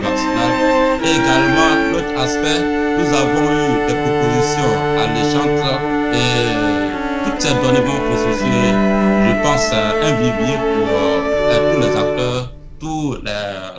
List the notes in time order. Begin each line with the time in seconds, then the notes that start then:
0.00 C4 D#4 C5 A5
0.98 C#4 E4 A#4 G5
1.50 A4
1.96 D4 F#5
3.94 D3
5.90 D4
6.91 C#4
7.36 B3 B4
7.87 A3
8.39 G3 E5
9.35 A3 A4
10.35 C#4
10.85 D5
11.33 D3 F#4